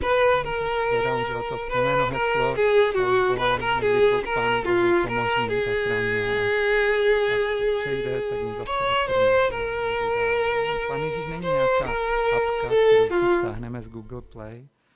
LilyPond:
\new Staff \with { instrumentName = "violin" } { \time 4/4 \tempo 4 = 142 b'4 ais'2. | b'4 ais'4 gis'4 fis'4 | b'8 ais'8 gis'4 ais'4 f'4 | ais'4 gis'2.~ |
gis'1~ | gis'8 cis''4 c''4 ais'4.~ | ais'2. c''4 | ais'2 a'4 f'4 | }